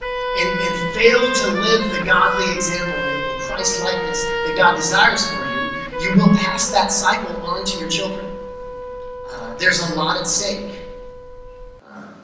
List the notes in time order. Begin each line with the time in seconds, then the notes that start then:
0.01 B4
1.03 C5
1.53 D5
1.78 C5
2.06 B4
2.55 C5
3.58 A#4
5.11 C#5
5.92 B4
6.16 C#5
6.66 B4